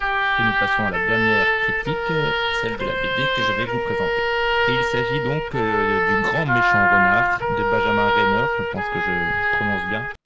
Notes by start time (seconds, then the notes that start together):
0.00 G4
0.92 A4
1.85 A#4
2.79 C5
3.66 A#4
5.53 A4
6.47 F4
7.40 A#4
8.76 G#4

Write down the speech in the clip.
Et nous passons à la dernière critique, celle de la BD que je vais vous présenter. Et il s'agit donc euh, du grand méchant renard de Benjamin Rainer, je pense que je prononce bien.